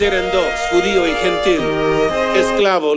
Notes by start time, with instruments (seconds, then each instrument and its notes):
0.00 cello A#3, viola A#4, violin D#5 F5
1.02 viola G#4, violin D5
1.55 cello D#3, viola G4, violin A#4 D#5
2.09 cello C4, viola G#4, violin C5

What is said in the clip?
eran dos, judío y gentil, esclavo,